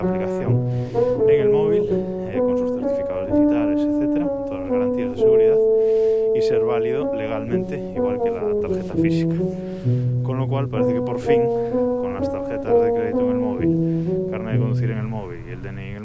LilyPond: \new Staff \with { instrumentName = "tuba" } { \time 4/4 \tempo 4 = 128 fis4 b,4 b8 a8 gis4 | fis4 b4 cis'4 d'4~ | d'4 cis'4 b4 a4~ | a2. cis'4 |
fis4 b8 ais8 gis8 fis8 e4 | fis4 b,2 b4 | ais4 b4 cis'4 ais4 | b4 e4 fis4 b,4 | }